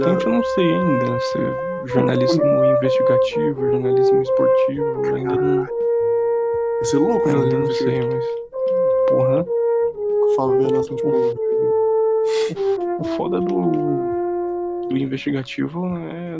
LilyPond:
\new Staff \with { instrumentName = "horn" } { \time 4/4 \tempo 4 = 127 c''1 | b'8 c''8 d''4 c''4 ais'8 gis'8 | g'4 c''4 ais'8 gis'8 fis'4 | ais'1~ |
ais'2 c''2 | ais'4 gis'4 g'8 a'8 ais'4 | a'2~ a'8 g'8 f'8 e'8 | f'1 | }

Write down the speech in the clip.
vertente eu não sei ainda. Se jornalismo investigativo, jornalismo esportivo, eu ainda não, Ia ser louco, ainda jornalismo não sei, mas. Porra. A favela, assim, tipo. é, O foda do. do investigativo é.